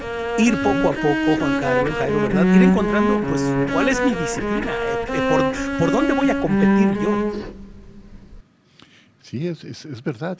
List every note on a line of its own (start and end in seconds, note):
0.00 0.46 A#3
0.46 0.92 C#4
0.94 1.40 D#4
1.40 1.62 C#4
1.62 1.85 B3
1.88 2.07 A#3
2.07 2.30 G#3
2.32 2.77 F#3
2.77 3.22 G#3
3.22 3.68 C#3
3.68 3.91 C#4
3.92 4.12 B3
4.12 4.36 A#3
4.40 4.63 G#3
4.63 5.07 A#3
5.07 5.54 C4
5.54 6.46 C#4
6.47 6.93 G3
6.93 7.39 G#3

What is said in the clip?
ir sí. poco a poco, Juan Carlos, Jairo, ¿verdad? Ir encontrando, pues, cuál es mi disciplina, eh, eh, por, por dónde voy a competir yo. Sí, es, es, es, verdad.